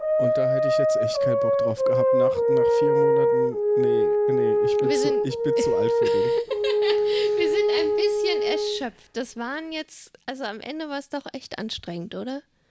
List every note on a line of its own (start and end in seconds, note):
0.00 1.14 D#5
1.14 1.73 C#5
1.76 2.34 C5
2.34 3.52 A#4
3.52 5.28 G#4
5.29 6.47 A#4
6.48 8.83 G#4